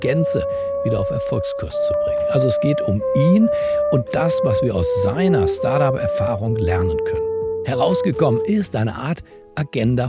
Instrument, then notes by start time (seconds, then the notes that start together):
horn
0.00 C#5
1.71 D5
2.98 C5
3.39 D5
4.05 C5
4.71 B4
5.14 G4
5.56 C5
5.97 D5
6.42 A4
7.70 B4
8.12 A4